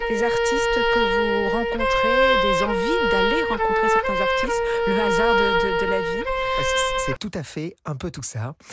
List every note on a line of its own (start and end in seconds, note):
0.00 1.79 A#4
1.79 2.67 C5
2.67 3.57 A#4
3.58 4.03 A4
4.03 4.47 C5
4.47 6.25 A#4
6.25 7.14 C5